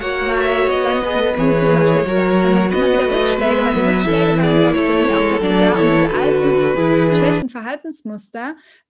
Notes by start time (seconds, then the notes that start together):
0.00 A#3 F#4 C#5 F#5
0.40 E5
0.66 B3 D#5
1.02 G#4 B4
1.17 A4
1.37 E3 G#4 C#5
2.04 F#3 F#4 A#4
2.69 B3 B4 D#5
3.05 A3
3.38 G#3 B3 E5
3.74 F#3
4.04 E3 E4 A4
4.40 G#4 D5
4.73 A3 A4 C#5
5.08 G#3
5.40 F#3 D4 D5
5.74 E3 E4 C#5
6.08 D3 F#4 B4
6.74 E3 E4 G#4
7.10 D4